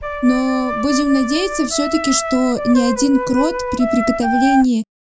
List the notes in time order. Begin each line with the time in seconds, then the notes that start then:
0.01 D5
1.70 E5
2.56 D5
2.74 C5
2.95 B4
3.78 E5
4.21 G5